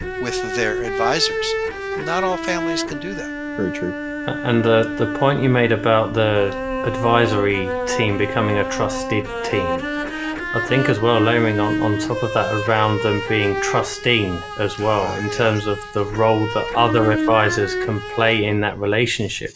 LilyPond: \new Staff \with { instrumentName = "cello" } { \time 4/4 \tempo 4 = 104 fis'4. g'8 a'4 g'8 fis'8 | e'4 d'2.~ | d'2. c'4~ | c'4 b4 c'2 |
ais8 c'8 d'8 dis'8 f'8 d'8 dis'4~ | dis'4 c''4 ais'4 g'4 | gis'1 | ais'4 dis'4 f'8 fis'8 gis'4 | }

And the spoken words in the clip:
with their advisors. Not all families can do that. Very true. And the the point you made about the advisory team becoming a trusted team, I think as well, layering on, on top of that around them being trusting as well, oh, in terms of the role that other advisors can play in that relationship.